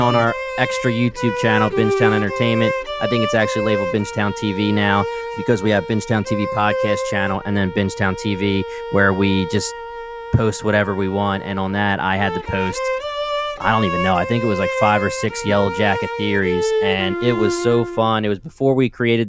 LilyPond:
\new Staff \with { instrumentName = "violin" } { \time 4/4 \tempo 4 = 106 d''8 c''4. b'4 g'4 | c''4 d''4 c''4 ais'4~ | ais'2. c''4~ | c''4 ais'2.~ |
ais'1~ | ais'4. a'8 ais'8 c''8 d''4 | cis''4 c''2 ais'4~ | ais'4 a'4 f'2 | }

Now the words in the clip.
on Mhm. our extra YouTube channel, Bingetown Entertainment, I think it's actually labeled Bingetown TV now because we have Bingetown TV podcast channel and then Bingetown TV where we just post whatever we want. And on that, I had to post I don't even know. I think it was like five or six Yellow Jacket theories, and it was so fun. It was before we created